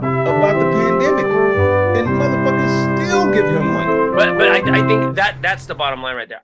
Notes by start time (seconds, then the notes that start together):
0.00 C3 E4 G4 E5
0.25 D3 D4
0.51 E3 C4
0.77 F3
1.04 G3 D5
1.30 A3
1.54 G2 B3
1.84 F4
2.05 C3 G3 E4 C5
3.10 G3 D4 B4
3.59 E3 E4 C5
3.84 A3 C4
4.11 F3 F4 D5
4.36 G3 B3
4.61 C3 C4 E4 C5